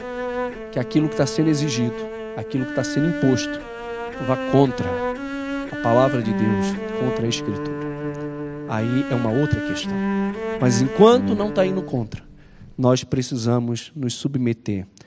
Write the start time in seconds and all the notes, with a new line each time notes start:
0.00 B3
0.54 A3
2.57 D4
3.60 A#3
4.13 C4
4.67 B3
5.16 C#4
5.69 D4
6.22 G3
6.75 A3
7.23 D3
8.78 C#4
9.30 D4
9.82 G3
10.34 A3
10.62 G3
10.85 A3
11.11 G2
11.42 D3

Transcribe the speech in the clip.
que aquilo que está sendo exigido, aquilo que está sendo imposto, vá contra a palavra de Deus, contra a Escritura. Aí é uma outra questão. Mas enquanto não está indo contra, nós precisamos nos submeter